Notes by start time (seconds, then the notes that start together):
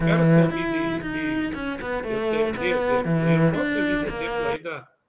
0.00 E3
0.50 E4
1.01 D#4
1.54 C#4
1.81 B3
2.03 A3
2.56 B3
3.04 E3
3.54 D4
4.09 A#3